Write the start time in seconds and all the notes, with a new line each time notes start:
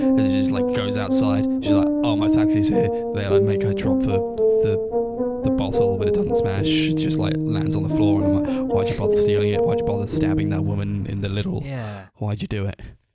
0.00 C4
0.54 B3
1.08 C4
1.65 D4
2.17 D#4
2.72 A#3
3.29 G3
3.83 C4
4.09 A#3
4.36 A3
4.91 A#3
5.17 B3
5.42 C4
5.73 A#3
5.98 G#3
6.29 A#3
6.57 D#3
7.89 D#4
8.20 D4
8.45 C4
8.69 A#3
9.01 G#3
9.53 A#3
10.12 D#3